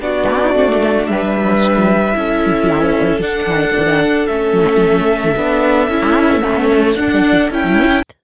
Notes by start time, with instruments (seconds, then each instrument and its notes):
0.00 cello B3, viola D4, violin F#4 D5
0.53 cello A3
1.06 cello G3, violin B4 E5
2.12 cello C#4, viola E4, violin A4
3.20 cello D4, viola D4, violin F#5
4.26 cello A3, viola C#4, violin E5
5.36 cello B3, viola D4
5.88 cello C#4, viola E4
6.42 cello A3, viola C#4
6.95 cello D4, viola D4, violin F#5
7.50 cello C#4, viola E4, violin G5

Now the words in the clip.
da würde dann vielleicht sowas stehen wie Blauäugigkeit oder Naivität. Aber über all das spreche ich nicht,